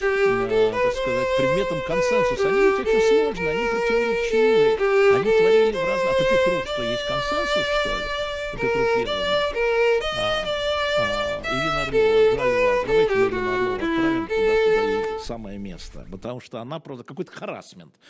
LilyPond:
\new Staff \with { instrumentName = "violin" } { \time 4/4 \tempo 4 = 126 g'4 a'8 b'8 c''2 | b'4 g'4 a'4 ais'4~ | ais'4 a'4 g'4 a'4 | c''2 d''2~ |
d''2 ais'4 d''4 | ais'4 dis''4 d''2 | e''4 a'4 b'4 a'8 g'8 | fis'4 e'4 a'2 | }